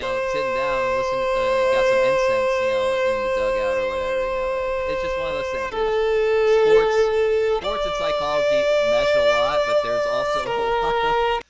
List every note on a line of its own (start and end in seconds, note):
0.01 5.71 C5
5.71 7.61 A4
7.63 10.45 D5
10.45 11.41 A#4